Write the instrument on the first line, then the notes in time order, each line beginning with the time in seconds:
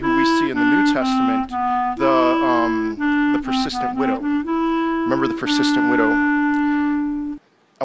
clarinet
0.01 E4
0.53 D4
0.97 C4
1.49 B3
1.96 E4
2.96 D4
3.42 C4
3.70 B3
3.93 C4
4.19 D4
4.44 E4
5.42 D4